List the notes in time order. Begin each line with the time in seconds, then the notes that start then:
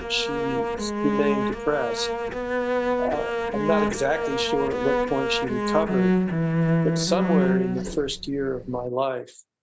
0.00 A#3
0.78 G#3
1.53 A#3
2.32 B3
3.13 A#3
3.52 G#3
3.93 A#3
4.71 B3
5.08 A#3
5.47 G#3
5.88 F#3
6.31 E3
7.06 F#3